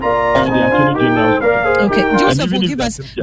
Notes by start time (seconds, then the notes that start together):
0.00 A#3 F4 D5 A#5
0.45 C4 D#4 C5 G#5
0.69 D4 F4
0.91 D#4 G4 A#4
0.98 G5
1.15 A4 C5
1.40 A#3 A#4 D5 F5
1.64 G#4 C5
1.87 D#4 G4 A#4 G5
2.10 D4 F4